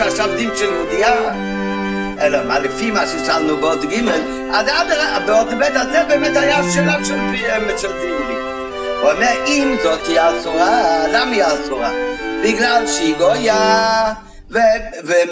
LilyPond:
<<
  \new Staff \with { instrumentName = "violin" } { \time 4/4 \tempo 4 = 138 c''8 d''8 e''4 fis''4 g''4~ | g''4 e''2.~ | e''2. g''4~ | g''8 f''8 e''8 f''8 g''4 a''4 |
g''4 f''4 e''2 | d''4 e''4 fis''4 g''4 | a''8 g''8 fis''2 g''4~ | g''4 fis''2 b'4 | }
  \new Staff \with { instrumentName = "violin" } { \time 4/4 g'4 c''2 b'4~ | b'4 g'2.~ | g'1~ | g'2 c''2 |
b'4 c''2. | d''4 c''2 d''4 | a'2. b'4 | a'2. g'4 | }
  \new Staff \with { instrumentName = "viola" } { \time 4/4 e'8 f'8 g'4 a'4 d'4~ | d'4 c'2.~ | c'2. d'4~ | d'4 c'8 d'8 e'4 f'8 e'8 |
d'4 a'4 g'2~ | g'2 a'4 g'8 f'8 | e'4 d'2. | e'4 d'2. | }
  \new Staff \with { instrumentName = "cello" } { \time 4/4 c4 c'8 b8 a4 g4~ | g4 c2.~ | c4 c'2 b4~ | b4 c'4 c4 f4 |
g4 a8 b8 c'2 | b4 c'4 b8 a8 b4 | cis'4 d'4 cis'4 b4 | cis'4 d'4 d4 g4 | }
>>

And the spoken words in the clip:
עכשיו דין של יהודייה? אלא מה, לפי מה ששאלנו בעוד ג', אז בעוד ב', אז זה באמת היה השאלה של, של זמרי. הוא אומר, אם זאת היא אסורה, למה היא אסורה? בגלל שהיא גויה, ו- ו-